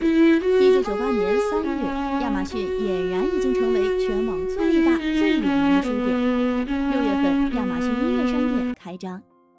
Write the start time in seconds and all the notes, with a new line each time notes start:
0.01 E4
0.40 F#4
0.84 G#4
1.63 C#4
2.51 F#4
4.58 E4
5.00 D#4
5.42 C#4
5.83 B3
6.67 C#4
7.51 B3